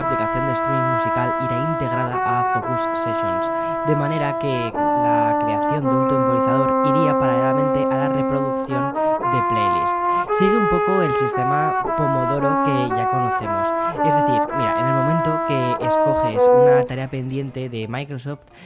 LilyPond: \new Staff \with { instrumentName = "trombone" } { \time 4/4 \tempo 4 = 114 e'1 | fis'4 e'2.~ | e'4 d'2 c'4~ | c'1~ |
c'8 cis'8 dis'8 f'2 gis'8~ | gis'4. fis'4 e'4 cis'8~ | cis'8 fis'4 e'4 d'4 e'8~ | e'2 dis'4 b4 | }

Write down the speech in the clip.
aplicación de streaming musical irá integrada a Focus Sessions, de manera que la creación de un temporizador iría paralelamente a la reproducción de playlist. Sigue un poco el sistema Pomodoro que ya conocemos. Es decir, mira, en el momento que escoges una tarea pendiente de Microsoft,